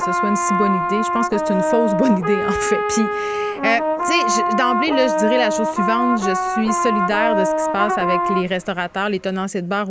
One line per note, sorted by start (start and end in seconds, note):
0.00 1.31 F4
1.31 2.20 D#4
2.22 3.56 G#4
3.56 3.78 C#4
3.78 3.98 D#4
3.98 4.87 F4
4.89 5.75 D#4
5.75 6.20 F4
6.21 6.65 F#4
6.66 7.11 F4
7.12 7.78 D#4
7.78 7.88 F4
7.88 7.99 F#4
8.00 8.44 F4